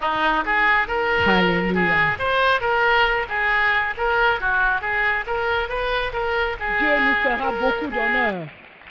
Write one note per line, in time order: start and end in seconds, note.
0.00 0.44 D#4
0.45 0.87 G#4
0.87 1.74 A#4
1.74 2.18 G#4
2.19 2.60 C5
2.60 3.26 A#4
3.28 3.94 G#4
3.97 4.40 A#4
4.40 4.81 F#4
4.81 5.25 G#4
5.26 5.68 A#4
5.68 6.12 B4
6.12 6.56 A#4
6.59 7.43 G#4
7.43 7.86 A#4
7.91 8.33 G#4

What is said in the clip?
Alléluia. Dieu nous fera beaucoup d'honneur